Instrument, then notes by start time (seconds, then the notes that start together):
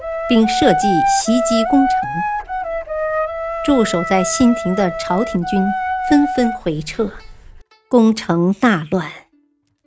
flute
0.00 E5
0.41 F#5
0.81 G5
1.25 E5
1.65 F#5
2.01 G#5
2.47 F#5
2.63 E5
2.86 D#5
3.26 E5
5.40 F#5